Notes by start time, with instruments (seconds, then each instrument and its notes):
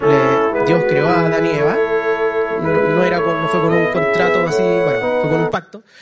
0.00 tuba A3, trombone C#4, horn E4, trumpet A4
0.51 tuba G#3, trombone B3, trumpet B4
0.79 horn F#4
1.04 tuba E3, trombone E4, horn G#4
1.55 tuba A3, horn A4, trumpet C#5
2.62 tuba G#3, horn B4, trumpet B4
3.16 tuba A3, horn A4, trumpet C#5
3.68 tuba B3, trumpet D#5
3.92 tuba C#4, horn G#4, trumpet E5
4.21 tuba B3
4.46 tuba A3, horn C#5, trumpet F#5
5.00 tuba B3, trombone D#4, horn B4
5.27 horn A4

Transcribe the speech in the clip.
Dios creó a Adán y Eva, no, era no fue con un contrato así, bueno, fue con un pacto,